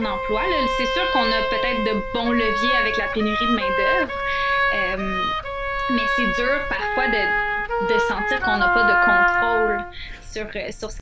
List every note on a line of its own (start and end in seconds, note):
0.00 2.24 C5
2.24 3.15 C#5
3.19 3.60 D#5
3.60 4.05 C5
4.08 4.97 C#5
4.97 5.42 D#5
5.43 6.79 C#5
6.79 7.69 G#4
7.69 8.14 A#4
8.17 8.40 G#4
8.40 8.58 F#4
8.58 9.94 F4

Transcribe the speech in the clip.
d'emploi. C'est sûr qu'on a peut-être de bons leviers avec la pénurie de main-d'œuvre, euh, mais c'est dur parfois de, sentir qu'on n'a pas de contrôle sur, sur ce